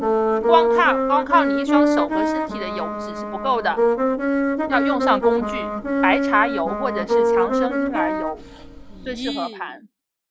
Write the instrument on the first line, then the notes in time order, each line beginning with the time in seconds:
bassoon
0.00 A3
0.42 A#3
0.83 C4
1.28 C#4
1.66 D4
2.09 D#4
2.49 G#3
3.75 A#3
3.96 C4
4.17 C#4
4.58 D#4
4.68 C#4
4.98 C4
5.21 A#3
5.39 G#3
5.83 C#4
6.64 G#3
7.07 A#3
7.48 C4
7.68 C#4
7.93 D#4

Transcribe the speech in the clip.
光靠光靠你一双手和身体的油脂是不够的，要用上工具，白茶油或者是强生婴儿油最适合盘。